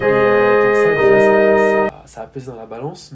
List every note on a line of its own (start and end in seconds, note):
0.00 0.94 G#3
0.00 0.97 G#4
0.00 0.93 C5
0.00 1.89 D#5
0.94 1.89 G3
0.94 1.89 D#4
0.94 1.89 A#4